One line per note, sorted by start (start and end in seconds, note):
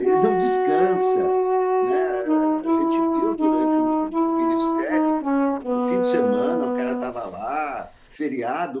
0.00 2.23 F#4
2.23 2.61 D#4
2.61 3.35 E4
3.35 4.09 D#4
4.09 4.84 E4
4.86 5.21 D#4
5.21 5.58 C#4
5.61 7.11 B3